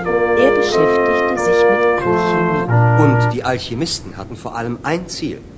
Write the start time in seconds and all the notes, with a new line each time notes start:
0.00 A#3 F4 D5
0.07 A#3
0.38 G#3
0.69 A3 C4 D#5
1.35 A#3 D5
2.00 F3 A3 C5
2.67 A#2 D4 A#4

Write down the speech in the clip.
Er beschäftigte sich mit Alchemie. Und die Alchemisten hatten vor allem ein Ziel.